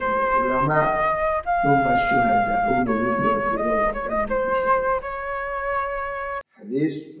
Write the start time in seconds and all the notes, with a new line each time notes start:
0.00 C5
0.71 D#5
1.45 F5
2.86 C#5
3.56 D#5
3.93 C#5
4.08 D#5
4.29 C5
5.01 C#5